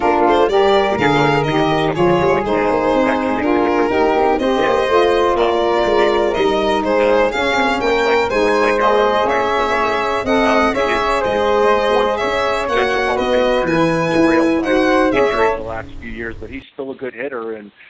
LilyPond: <<
  \new Staff \with { instrumentName = "violin" } { \time 4/4 \tempo 4 = 123 ais'8 c''8 d''4 f''4 dis''4 | cis''4 c''2 ais'4~ | ais'4 dis''2 d''4~ | d''4 dis''4 c''4 f''4 |
g''4 gis''4 dis''4 e''4~ | e''4 fis''4 e''4 dis''4~ | dis''4 e''4 fis''4 dis''4 | gis''2 fis''4 e''4 | }
  \new Staff \with { instrumentName = "flute" } { \time 4/4 f'4 ais'2. | gis'1 | g'4 c''2 ais'4~ | ais'2 gis'2 |
ais'4 c''2 cis''4~ | cis''4 dis''4 cis''4 c''4~ | c''4 cis''2 b'4~ | b'2 c''4 cis''4 | }
  \new Staff \with { instrumentName = "saxophone" } { \time 4/4 d'4 g'4 gis'4 g'4 | f'4 dis'2 f'4 | dis'4 g'4 f'2~ | f'4 dis'2 cis'4~ |
cis'4 dis'4 gis'2~ | gis'4 a'4 gis'2~ | gis'2 fis'2 | e'2 fis'4 gis'8 a'8 | }
  \new Staff \with { instrumentName = "tuba" } { \time 4/4 ais8 a8 g4 d4 dis4 | f8 g8 gis8 ais8 c'4 d'4 | dis'4 c'8 ais8 a4 ais4 | gis4 g4 gis4 cis'8 c'8 |
ais4 gis2 cis'4~ | cis'4 c'4 cis'4 gis4~ | gis4 cis'4 ais4 b4 | e4 e'4 dis'4 cis'4 | }
>>